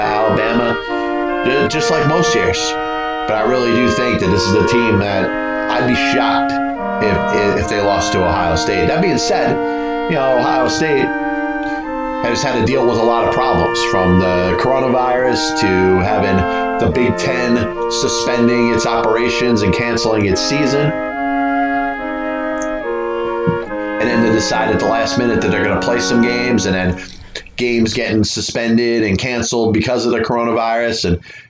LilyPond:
<<
  \new Staff \with { instrumentName = "flute" } { \time 4/4 \tempo 4 = 71 dis''4 f''2 fis''4 | f''16 dis''8. cis''4 dis''4 f''4 | dis''4 f''2. | g''2 a''4 ais''4~ |
ais''2 g''4 f''4 | dis''4 d''2. | dis''4 f''4 dis''4 cis''4 | c''4 cis''4 ais'2 | }
  \new Staff \with { instrumentName = "oboe" } { \time 4/4 ais'4. c''8 d''4 dis''4 | c''4 ais'4 gis'2 | ais'4 c''4 ais'2~ | ais'2 c''4 d''4~ |
d''2 ais'4 c''4 | a'4 ais'2. | gis'2.~ gis'8 ais'8 | gis'2 fis'2 | }
  \new Staff \with { instrumentName = "clarinet" } { \time 4/4 g'4 f'4 ais'2 | gis'4 f'4 dis'4 cis'4 | ais4 dis'2 d'4 | dis'2. f'4~ |
f'2 dis'4 c'4 | f'1 | dis'4 cis'4 dis'4 f'4 | dis'4 cis'2. | }
  \new Staff \with { instrumentName = "bassoon" } { \time 4/4 dis'4 d'4 ais4 dis'4 | gis4 ais4 c'4 cis'4 | g4 gis4 ais2 | dis'4 d'4 c'4 ais4~ |
ais2 dis'4 a4 | f4 ais2. | c'4 cis'4 c'4 ais4 | gis8 fis8 f8 cis8 fis2 | }
>>